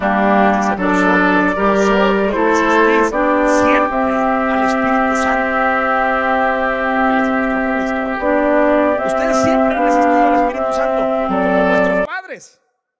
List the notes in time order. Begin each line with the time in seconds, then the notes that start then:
0.00 G3 A#3 D4 G4
0.76 F#3 D4 A4 D5
1.55 G3 G4 A#4
2.31 A3 E4 A4 C5
3.10 B3 D4 G4 D5
3.89 C4 E5
8.18 B3 D4 D5
8.95 C4 E5
9.73 B3 D4 F5
10.50 C4 E5
11.28 F#3 A4 D5